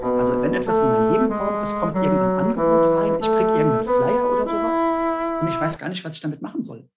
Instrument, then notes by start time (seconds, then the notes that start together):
bassoon
0.00 B2
0.65 A3
1.28 G#3
1.93 F#3
2.55 E3
3.20 A3
3.85 B3
4.45 E4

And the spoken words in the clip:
Also wenn etwas in mein Leben kommt, es kommt irgendein Angebot rein, ich kriege irgendeinen Flyer oder sowas und ich weiß gar nicht, was ich damit machen soll.